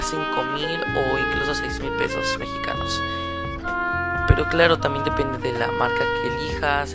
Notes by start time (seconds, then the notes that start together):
0.00 D#4
0.60 G#4
1.82 A#4
2.08 C5
2.38 C#5
3.62 F4
4.78 D#4
5.40 A#4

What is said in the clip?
5.000 o incluso 6.000 pesos mexicanos. Pero claro, también depende de la marca que elijas,